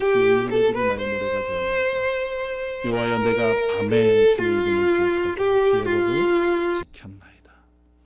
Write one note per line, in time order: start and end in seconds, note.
0.00 0.48 G4
0.50 0.74 A4
0.74 0.98 B4
0.98 2.91 C5
2.91 3.88 A#4
3.90 4.38 A4
4.38 5.35 F4
5.37 5.85 G4
5.85 6.83 F4